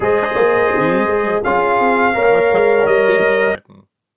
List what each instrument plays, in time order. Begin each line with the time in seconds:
0.00 tuba G#3, trombone G#4, horn C5, trumpet D#5
0.35 tuba A#3
0.75 tuba C4
1.06 tuba G#3
1.42 tuba C#4, trombone F4, horn G#4, trumpet F5
1.79 tuba C4
2.13 tuba A#3, trombone A#4, horn C#5
2.51 tuba G#3
2.85 tuba G3, trumpet D#5